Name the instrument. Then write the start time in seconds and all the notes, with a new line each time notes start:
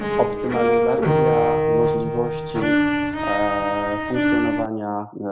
double bass
0.00 G#3
0.52 A#3
1.05 D#3
2.61 D4
3.13 D#4
4.14 D4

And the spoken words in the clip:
optymalizacja możliwości e, funkcjonowania